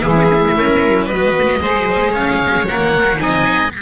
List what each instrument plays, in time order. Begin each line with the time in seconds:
0.00 double bass E3, saxophone E4, viola G#4, oboe E5
0.56 double bass C#4, viola A#4
1.05 double bass B3, saxophone F#4, viola B4, oboe D#5
1.60 double bass G#3, saxophone G#4, viola C5
2.11 double bass C#4, viola C#5, oboe F5
2.67 double bass A#3, saxophone A#4, oboe F#5
3.17 double bass C4, saxophone D#4, viola D#5, oboe G#5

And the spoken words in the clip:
yo fui su primer seguidor, no tenía Mi primer seguidores. seguidor, ahí yo está fui su Alejandro primer para que seguidor. lo vean.